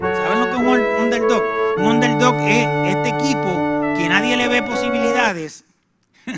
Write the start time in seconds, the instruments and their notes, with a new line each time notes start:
0.00 tuba F#3, trombone F#4, horn A4, trumpet C#5
0.56 tuba G#3, trombone E4, horn B4, trumpet E5
1.18 tuba A3, trumpet C#5
1.47 horn A4
1.76 tuba D3, trombone D4, trumpet F#5
3.51 tuba D4
3.81 trumpet E5
4.12 trumpet F#5
4.42 tuba C#4
4.70 tuba B3, trombone C#4, horn C#5
5.00 tuba A#3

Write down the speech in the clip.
¿Saben lo que es un underdog? Un underdog es este equipo que nadie le ve posibilidades,